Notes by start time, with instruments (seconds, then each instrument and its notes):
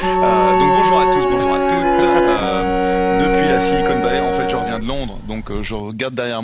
0.00 bassoon F#3, viola F#4 C#5, flute A5
1.19 bassoon C#4, flute G#5
1.79 viola F4 B4
2.38 bassoon F#3, viola C#4 A#4, flute F#5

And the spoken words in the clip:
euh, Donc bonjour à tous, bonjour à toutes. Euh, depuis la Silicon Valley, en fait, je reviens de Londres, donc euh, je regarde derrière